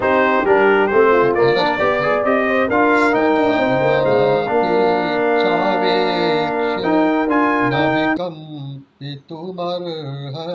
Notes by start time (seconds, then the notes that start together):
0.00 C4 D#4 G4 C5
0.44 G3 D4 A#4
0.87 A3 C4 C5
1.11 F4
1.34 A#3 D5
1.56 D4 A#4
1.77 B3 G4 D5
2.02 G#4
2.24 C4 G4 D#5
2.46 C5
2.67 D4 F4 A#4 F5
3.11 D#4 G5
3.36 D4
3.57 C4 C5
3.80 A#3
4.04 G#3 F5
4.47 A#3 D4 A#4
6.82 D#4 G5
7.27 D4 F4 G#5
7.70 D#4 G5